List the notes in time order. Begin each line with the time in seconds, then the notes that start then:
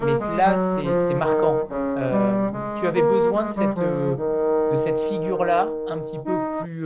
0.00 A#3
0.19 G#3
0.44 F#3
0.83 F3
1.22 D#3
1.69 C#3
2.10 G3
2.52 G#3
2.93 A#3
3.33 G#3
3.55 G3
3.74 F3
4.16 D#3
6.24 D#4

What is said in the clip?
mais là, c'est marquant. tu avais besoin de cette de cette figure-là, un petit peu plus